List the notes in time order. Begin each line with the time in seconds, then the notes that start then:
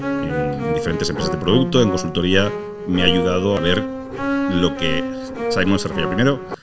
0.00 C#4
0.29 B3
0.59 A#3
0.87 G#3
1.19 F#3
1.48 F3
1.77 F#3
2.35 G#3
2.97 A#3
3.52 C4
4.16 C#4
4.75 C4
5.36 A#3
5.62 G#3
5.91 F#3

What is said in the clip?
en, en diferentes empresas de producto, en consultoría, me ha ayudado a ver lo que Simon se refiere. Primero,